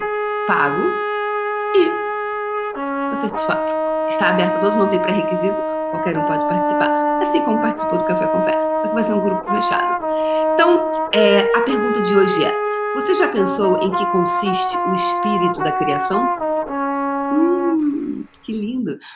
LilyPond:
\new Staff \with { instrumentName = "trombone" } { \time 4/4 \tempo 4 = 108 gis'1~ | gis'4 cis'4 dis'2~ | dis'2. d'4~ | d'2 dis'2~ |
dis'4 f'4 dis'2 | ais'4 gis'2. | cis'8 dis'8 f'4 fis'8 f'4. | fis'4 f'8 dis'8 cis'2 | }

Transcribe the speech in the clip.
pago, e você está aberto a todos, não tem pré-requisito, qualquer um pode participar, assim como participou do Café com Fé, só que vai ser um grupo fechado. Então, é, a pergunta de hoje é: você já pensou em que consiste o espírito da criação? Que lindo!